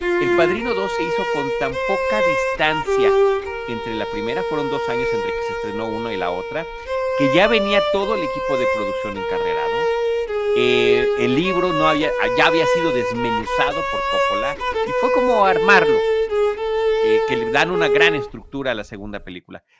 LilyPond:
\new Staff \with { instrumentName = "violin" } { \time 4/4 \tempo 4 = 105 f'4 ais'2 c''4~ | c''8 ais'8 g'4 ais'2~ | ais'1 | c''4 d''4 c''2 |
ais'2 gis'2 | cis''4 b'2 ais'8 b'8 | cis''4. b'16 a'16 b'4 a'4~ | a'8 gis'8 a'2 gis'4 | }